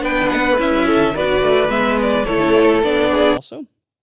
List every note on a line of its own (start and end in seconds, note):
0.00 0.58 B3
0.00 0.56 D4
0.00 0.86 B4
0.00 0.29 G5
0.29 0.57 F#5
0.57 1.14 C#4
0.57 1.13 E4
0.57 1.16 E5
0.86 1.14 A4
1.14 1.42 B3
1.14 1.68 F#4
1.14 2.25 B4
1.14 1.70 D5
1.42 1.69 A3
1.68 2.25 G#3
1.68 2.25 B3
1.68 1.98 E5
2.02 2.25 D5
2.25 2.83 A3
2.25 2.83 E4
2.25 3.10 A4
2.25 2.81 C#5
2.83 3.37 B3
2.83 3.37 D4
2.83 3.37 D5
3.11 3.37 G#4